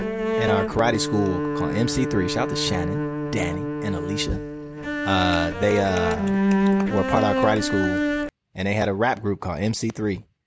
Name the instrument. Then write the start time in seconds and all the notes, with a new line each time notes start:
cello
0.00 A3
0.70 D3
4.83 D4
5.51 A#3
5.86 A3
6.17 G3
6.89 C4
7.57 D4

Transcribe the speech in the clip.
in our karate school called MC3. Shout out to Shannon, Danny, and Alicia. Uh, they uh were part of our karate school, and they had a rap group called MC3.